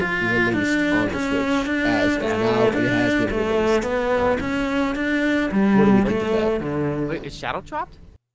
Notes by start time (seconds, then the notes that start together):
0.00 F4
0.53 D4
1.13 C#4
1.65 D4
2.20 A3
2.72 D4
3.30 A3
3.82 B3
4.40 C#4
4.95 D4
5.51 G3
6.06 A3
6.60 D3